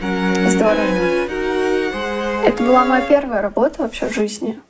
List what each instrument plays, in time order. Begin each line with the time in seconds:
0.00 cello F#3, viola C#4, violin A#4 F#5
0.62 cello C4, viola D#4, violin B4 G#5
0.97 cello C#4, viola F4
1.26 cello D#4, viola F#4, violin A#4 F#5
1.90 cello G#3, viola G#4, violin C5
2.55 cello C#4, violin C#5 F5